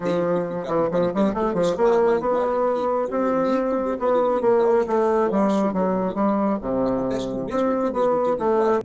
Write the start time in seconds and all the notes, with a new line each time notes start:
0.00 F3
0.67 E3
0.90 F3
1.14 G3
1.34 A3
1.54 F3
1.76 A#3
2.20 B3
3.10 C4
3.99 B3
4.41 A#3
4.86 A3
5.31 G3
5.73 F#3
6.14 G3
6.61 C3
7.49 C4
7.92 B3
8.38 A3